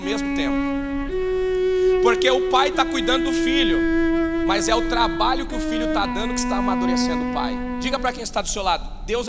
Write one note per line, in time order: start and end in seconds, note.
0.00 1.09 C#4
1.09 2.73 F#4
2.73 5.48 E4
5.50 6.02 D#4
6.02 8.22 B3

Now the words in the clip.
mesmo tempo. Porque o pai está cuidando do filho, mas é o trabalho que o filho está dando que está amadurecendo o pai. Diga para quem está do seu lado: Deus